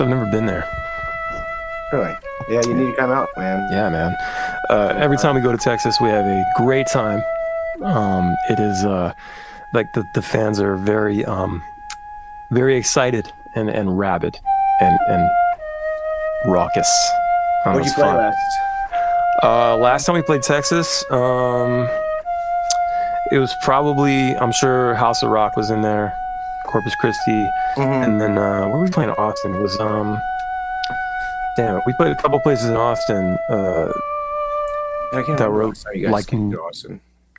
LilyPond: \new Staff \with { instrumentName = "flute" } { \time 4/4 \tempo 4 = 54 e''2 cis''4 fis''4~ | fis''4 gis''8 fis''8 e''4 fis''4 | gis''1~ | gis''4 g''8 f''8 dis''4 f''4 |
g''4 f''8 dis''8 cis''4 dis''4 | f''4 fis''2. | gis''8 fis''8 e''4 cis''4 fis''4~ | fis''4 e''4. d''4. | }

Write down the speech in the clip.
I've never been there. Really? Yeah, you need to come out, man. Yeah, man. Uh, every time we go to Texas, we have a great time. Um, it is uh, like the, the fans are very um, very excited and, and rabid and and raucous. Oh, What'd you play fun. last? Uh, last time we played Texas, um, it was probably I'm sure House of Rock was in there, Corpus Christi, Mhm. and then uh, where were we playing? Austin. It was um, damn it, we played a couple places in Austin. Uh, I can't that remember were last you guys like in- to Austin.